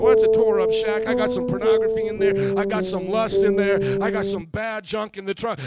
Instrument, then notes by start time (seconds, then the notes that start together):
tuba
0.00 A3
1.06 B3
1.61 A3
2.18 G3
2.73 F#3
3.30 G3